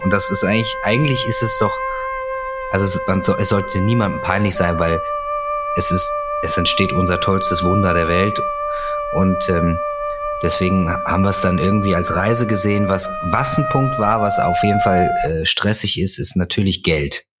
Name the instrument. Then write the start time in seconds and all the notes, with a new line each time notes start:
flute
0.00 C5
4.53 D5
13.01 D#5
14.15 F5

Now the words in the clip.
Und das ist eigentlich, eigentlich ist es doch, also es, man so, es sollte niemandem peinlich sein, weil es ist, es entsteht unser tollstes Wunder der Welt. Und ähm, Deswegen haben wir es dann irgendwie als Reise gesehen. Was, was ein Punkt war, was auf jeden Fall äh, stressig ist, ist natürlich Geld.